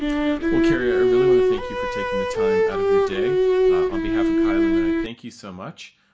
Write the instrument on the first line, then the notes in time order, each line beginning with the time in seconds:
viola
0.00 D4
0.41 E4
0.79 F#4
1.57 B4
2.34 A4
2.71 G4
3.13 F#4
3.91 E4